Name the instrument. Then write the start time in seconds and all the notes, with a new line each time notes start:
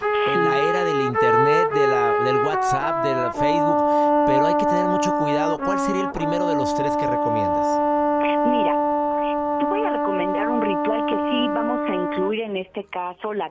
trombone
0.01 G#4
1.13 A4
1.70 G#4
2.52 F#4
2.81 E4
3.35 D4
5.58 C#4
6.18 D4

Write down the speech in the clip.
la era del internet, de la, del WhatsApp, del Facebook, pero hay que tener mucho cuidado. ¿Cuál sería el primero de los tres que recomiendas? Mira, te voy a recomendar un ritual que sí vamos a incluir en este caso la